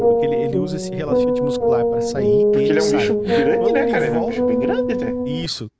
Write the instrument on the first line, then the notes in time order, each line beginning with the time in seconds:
tuba
0.00 A#3
0.51 F#3
1.09 B3
1.60 A#3
2.16 G#3
3.28 A#3
4.35 B3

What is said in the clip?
Porque ele, ele usa esse relaxante muscular para sair. Porque ele, ele, é um sai. bicho grande, Quando né, cara? Volta... Ele é um bicho bem grande até. Isso.